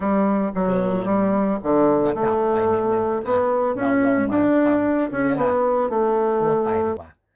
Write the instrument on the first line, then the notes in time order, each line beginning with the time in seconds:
bassoon
0.00 G3
0.55 F#3
1.04 G3
1.63 D3
2.14 A3
3.25 B3
3.75 C#4
4.29 D4
5.11 C#4
5.36 B3
5.89 A3